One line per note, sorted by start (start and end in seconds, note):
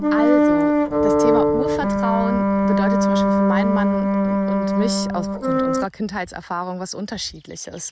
0.00 0.89 D4
0.89 1.79 D3
1.81 5.39 G3
5.40 5.85 C4